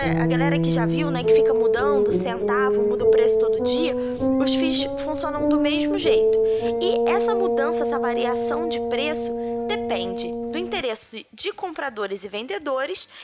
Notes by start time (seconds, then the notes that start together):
0.01 E3
1.22 A3
1.78 G#3
2.11 F#3
2.39 G#3
3.01 A3
3.58 B3
4.19 C4
4.77 C#4
5.39 D4
6.03 A3
6.59 A#3